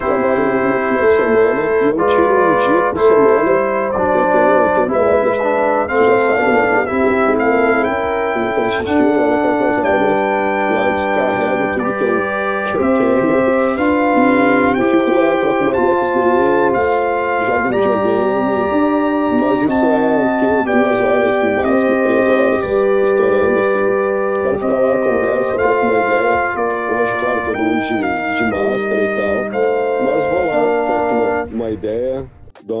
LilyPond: <<
  \new Staff \with { instrumentName = "trumpet" } { \time 4/4 \tempo 4 = 61 c''2 d''4 c''4 | d''4 e''4 f''4 e''8 f''8 | g''4 fis''4 g''2 | d''4 e''4 f''4 g''4 |
a''4 f''4 ais''2 | a''4 g''4 dis''4 d''4~ | d''4 dis''4 f''4 d''4 | g''8 f''8 dis''4 f''2 | }
  \new Staff \with { instrumentName = "horn" } { \time 4/4 g'4 a'4 b'4 a'8 c''8~ | c''4 b'4 a'4 g'8 a'8 | ais'8 a'4. b'2~ | b'4 c''4 b'4 c''4~ |
c''2 d''2 | dis''4 d''4 c''4 b'4~ | b'4 c''2 ais'4~ | ais'2 c''4 ais'4 | }
  \new Staff \with { instrumentName = "trombone" } { \time 4/4 e'2 f'4 e'4 | d'4 e'8 d'8 c'8 d'8 e'4~ | e'4 d'2. | g'2 f'4 g'4 |
f'2 g'2 | fis'4 g'2.~ | g'2 f'2 | dis'2. d'4 | }
  \new Staff \with { instrumentName = "tuba" } { \time 4/4 c'4 a4 gis4 a8 g8 | fis4 gis4 a8 b8 c'4 | cis'4 d'4 g2~ | g4 c'4 d'4 e'4 |
f'4 a4 g4 d'4 | c'4 b4 c'4 g4~ | g4 c'8 ais8 a4 ais4 | dis'4 g4 a4 ais4 | }
>>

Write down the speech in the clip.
trabalho no final de semana e eu tiro um dia por semana. Eu tenho, eu tenho meu hobby, tu já sabe, né? Eu vou, eu vou no instante de tiro lá na Casa das Armas, lá descarrego tudo que eu, que eu tenho e fico lá, troco uma ideia com os guris, jogo um videogame. Mas isso é o que? Duas horas, no máximo, três horas, estourando assim. Quero ficar lá, conversa, troca uma ideia. Hoje, claro, todo mundo de, de máscara e tal. Mas vou lá, troco uma, uma ideia, dou